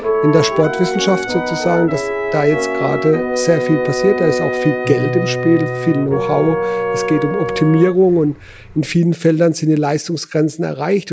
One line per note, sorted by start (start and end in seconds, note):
0.00 0.63 A3
0.00 0.94 E4
0.00 0.50 A4
0.00 0.62 C#5
0.50 0.65 G4
0.62 1.26 A#3
0.62 1.28 F#4
0.62 1.87 F#5
0.96 1.26 C#4
1.26 1.87 B3
1.26 1.89 D#4
1.26 1.60 B4
1.60 1.90 A4
1.87 2.50 C#4
1.87 2.48 E4
1.87 2.49 G#4
1.87 3.12 E5
2.48 3.12 A#3
2.48 3.11 C#4
2.48 7.96 F#4
3.12 4.84 B3
3.12 6.06 B3
3.12 6.09 D#5
4.84 6.09 B2
6.06 7.98 F#3
6.06 7.94 A#3
6.06 7.98 C#5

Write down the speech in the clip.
in der Sportwissenschaft sozusagen, dass da jetzt gerade sehr viel passiert. Da ist auch viel Geld im Spiel, viel Know-how. Es geht um Optimierung und in vielen Feldern sind die Leistungsgrenzen erreicht.